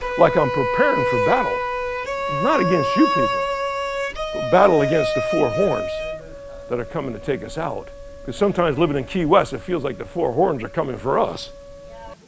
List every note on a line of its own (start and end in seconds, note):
0.01 2.05 B4
2.05 4.12 C#5
4.15 6.20 D#5
6.20 12.14 C#5